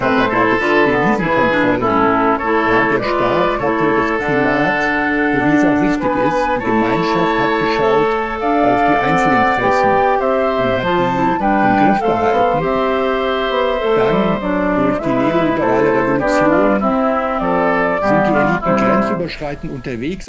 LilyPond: <<
  \new Staff \with { instrumentName = "flute" } { \time 4/4 \tempo 4 = 100 c''4 b'2 a'4 | cis''4 d''4 cis''4 fis''4~ | fis''2 gis''4 a''4~ | a''2 f''4 fis''4 |
g''4 e''4 a''4 g''4 | f''4 e''2. | d''4 e''4 c''4 d''4 | e''4 d''2 c''4 | }
  \new Staff \with { instrumentName = "oboe" } { \time 4/4 b'8 a'4. gis'4 e'4 | a'4 b'4 a'2~ | a'2 b'4 cis''4~ | cis''2 d''2~ |
d''4 c''2 b'4 | c''1~ | c''4 b'4 a'4 g'8 f'8 | e'4 a'4 g'8 f'8 e'4 | }
  \new Staff \with { instrumentName = "clarinet" } { \time 4/4 c'8 e'8 f'8 b8 e'8 d'8 cis'4 | e'4 f'4 e'4 d'4~ | d'2. e'4~ | e'4 a'2. |
g'2 f'8 e'8 d'4 | a'4 g'2 a'4 | d'4 e'2 d'4 | c'2 b4 g4 | }
  \new Staff \with { instrumentName = "bassoon" } { \time 4/4 a4 d4 e4 a,4 | a4 gis4 a4 d4~ | d4 d'4 b4 a4~ | a2 d'4 c'4 |
b4 c'4 f4 g4 | a8 b8 c'4. b8 a8 g8 | fis4 gis4 a4 b4 | c'4 f4 g4 c4 | }
>>